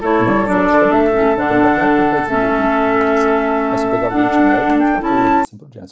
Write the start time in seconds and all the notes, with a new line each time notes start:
0.00 A3 E4 A4 C#5
0.26 G3
0.45 F#3 D4 D5
0.71 D3
0.91 A3 E5
1.12 C#4
1.35 D3 D4 F#5
2.27 A3 C#4 E5
4.09 D4 F#5
4.79 G5
4.98 C#4 E4 A5